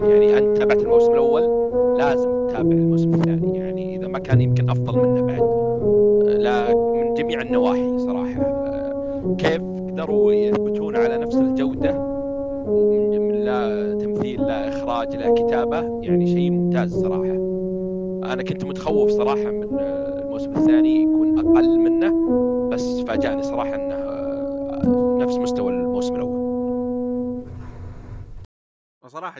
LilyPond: \new Staff \with { instrumentName = "tuba" } { \time 4/4 \tempo 4 = 70 gis4 ais4 b4 e4 | fis4 b,8. b8 ais8 gis4 ais16~ | ais8. b4 cis'4 fis4 gis16~ | gis8. ais8 c'8 cis'4 gis4~ gis16~ |
gis8. cis'4 ais4 f4 fis16~ | fis2 gis4 cis'4 | dis'4 e'4 b4 cis'4~ | cis'4 b2. | }